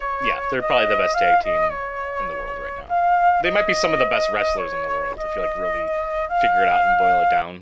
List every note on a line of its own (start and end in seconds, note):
0.00 0.57 C#5
0.59 1.14 D#5
1.14 1.42 F5
1.43 1.69 D#5
1.69 2.83 C#5
2.89 3.43 F5
3.43 4.57 D#5
4.57 5.14 C#5
5.16 6.29 D#5
6.29 7.42 F5